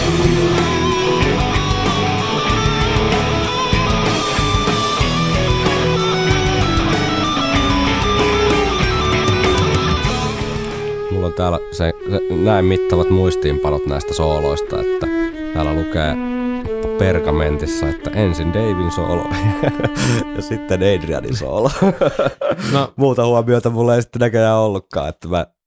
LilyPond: \new Staff \with { instrumentName = "viola" } { \time 4/4 \tempo 4 = 90 f'4 fis'4 gis'2~ | gis'1 | fis'2 e'8 dis'8 cis'4 | gis'4 fis'2 gis'4~ |
gis'2 fis'2~ | fis'4 gis'4 fis'8 e'8 dis'4 | b4 a4. e'8 d'4~ | d'1 | }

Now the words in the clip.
Mulla on täällä se, se, näin mittavat muistiinpanot näistä sooloista, että täällä lukee pergamentissa, että ensin Davin soolo ja sitten Adrianin soolo. No, Muuta huomiota mulla ei sitten näköjään ollutkaan, että mä